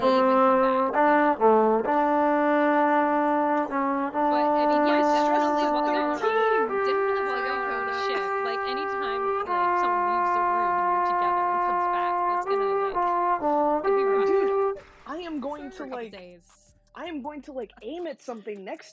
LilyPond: \new Staff \with { instrumentName = "trombone" } { \time 4/4 \tempo 4 = 130 c'2 d'4 a4 | d'1 | cis'4 d'2.~ | d'4. a'4 g'4.~ |
g'1~ | g'8 f'2.~ f'8~ | f'2. g'4 | f'4 d'4 g'2 | }